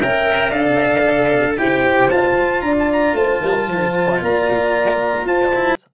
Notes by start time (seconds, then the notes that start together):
0.00 C#4 A#4 E5 G5
0.49 D4 A4 D5 F5
1.57 E4 G4 C5 G5
2.10 F4 A5
2.61 D4 D5 A#5
2.78 A5
2.92 A#5
3.13 A3 C5 A5
3.41 G3 A#4
3.67 F3 C5
4.22 A#3 D5 A#5
5.25 F4 C5 A5
5.55 E4